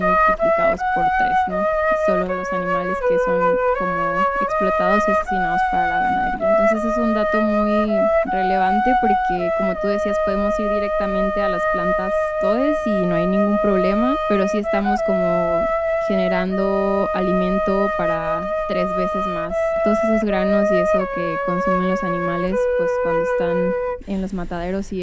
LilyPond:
\new Staff \with { instrumentName = "flute" } { \time 4/4 \tempo 4 = 80 dis''8 e''8 fis''4 dis''4 cis''4 | b'4 cis''4 dis''4 fis''4~ | fis''8 e''8 dis''4. e''8 fis''4~ | fis''8 e''8 dis''2.~ |
dis''2.~ dis''8 e''16 fis''16 | e''2 dis''2~ | dis''2 e''4 dis''4 | cis''2 b'2 | }